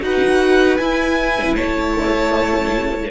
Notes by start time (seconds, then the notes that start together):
0.00 D#4 F#4 B4 F#5
0.77 E4 G#5
1.55 A3 C#5 A5